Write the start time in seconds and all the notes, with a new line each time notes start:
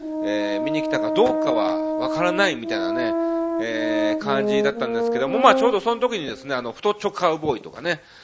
0.00 D#4
2.62 E4
3.69 D#4
4.21 G#3
4.72 A#3
5.23 C4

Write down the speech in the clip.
えー、見に来たかどうかはわからないみたいなね、えー、感じだったんですけども、まあちょうどその時にですね、あの、太っちょカウボーイとかね、